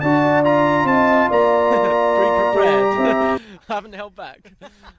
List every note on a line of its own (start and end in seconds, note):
0.00 0.84 D4
0.00 0.44 F#4
0.00 0.85 D5
0.00 0.42 A5
0.44 2.55 F4
0.44 0.87 A#5
0.84 1.26 C4
0.84 1.29 D#5
0.84 1.29 A5
1.29 2.52 A#3
1.29 2.97 D5
1.29 3.37 A#5
2.52 2.94 G3
2.52 3.37 G4
2.97 3.37 C4
2.97 3.37 E5